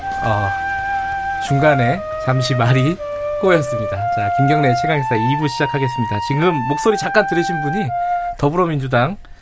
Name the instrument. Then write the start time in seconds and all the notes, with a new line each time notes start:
flute
0.00 G5
1.47 F5
1.95 D#5
2.97 D5
3.95 F5
4.92 A5
5.40 A#5
6.39 A5
6.89 G5
7.86 F5